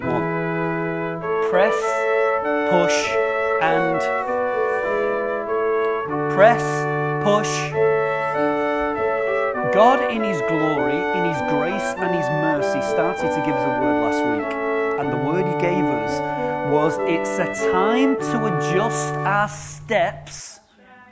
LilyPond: <<
  \new Staff \with { instrumentName = "trumpet" } { \time 4/4 \tempo 4 = 99 b'2 cis''8 d''8 e''4 | fis''4 e''4 fis''8 e''8 d''4~ | d''4 cis''4 d''2~ | d''8. e''4 fis''4 e''4 d''16~ |
d''8. e''4 fis''4 g''4 a''16~ | a''8. g''2 fis''4 e''16~ | e''8. fis''2.~ fis''16 | e''2 d''2 | }
  \new Staff \with { instrumentName = "horn" } { \time 4/4 gis'2 a'8 b'8 cis''4 | d''4 cis''2 b'4~ | b'4 a'2.~ | a'8. cis''4 d''4 cis''4 b'16~ |
b'8. a'2 b'8 cis''8 d''16~ | d''4.~ d''16 b'4 a'4~ a'16~ | a'2. b'4~ | b'4 a'2. | }
  \new Staff \with { instrumentName = "trombone" } { \time 4/4 e'2. a'4~ | a'2 fis'2 | e'2 fis'2~ | fis'8. a'2~ a'8 g'8 fis'16~ |
fis'8. e'4 d'4. e'8 fis'16~ | fis'8. e'4 d'2 cis'16~ | cis'8. d'2.~ d'16~ | d'4 cis'4 fis'2 | }
  \new Staff \with { instrumentName = "tuba" } { \time 4/4 e2 a2 | d'4 a4 ais4 b8 a8 | gis4 a4 d2~ | d8. a4 d'4 a4 b16~ |
b8. cis'4 d'4 b4 fis16~ | fis8. g8 a8 b8 cis'8 d'4 a16~ | a8. d4~ d16 d'8 cis'8 b8 a8 | g4 a4 d2 | }
>>